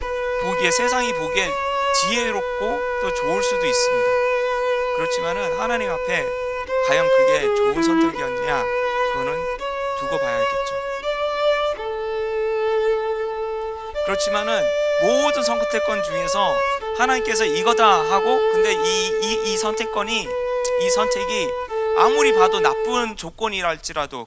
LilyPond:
\new Staff \with { instrumentName = "violin" } { \time 4/4 \tempo 4 = 83 b'2 cis''4 b'4~ | b'1~ | b'4~ b'16 c''4 gis'8 e'8 b'8.~ | b'4~ b'16 cis''2 d''8.~ |
d''16 a'2. d''8.~ | d''2~ d''16 cis''4 a'8.~ | a'1 | b'2 a'2 | }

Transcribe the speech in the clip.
보기에 세상이 보기에 지혜롭고 또 좋을 수도 있습니다. 그렇지만은 하나님 앞에 과연 그게 좋은 선택이었냐? 그거는 두고 봐야겠죠. 그렇지만은 모든 선택권 중에서 하나님께서 이거다 하고 근데 이, 이, 이 선택권이 이 선택이 아무리 봐도 나쁜 조건이랄지라도